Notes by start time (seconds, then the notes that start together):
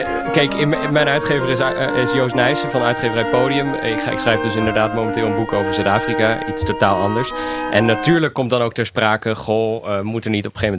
0.00 C#4 F4 G#4 F5
0.22 A#3 C#4 C#5
0.44 G3 A#4 D#5
0.69 A3 C4 C5
0.92 A#3 C#4 F4 C#5
1.11 D#4 A#4
1.35 F3 F4 C5
1.56 A4
1.82 A#3 D4 F4 A#4
2.27 D4 F4 A#4 F5
2.71 D#4 G5
3.18 A#3 D4 F5
3.64 D#4 G5
3.89 D4
4.08 C4 C5
4.29 A#3
4.55 G#3 F5
5.00 A#3 D4 A#4
5.45 D#3 D#4 G5
6.59 A#5
6.83 D#4 F#4 D#5
7.28 B3 D#4 G#5
7.73 G#3 C5 F#5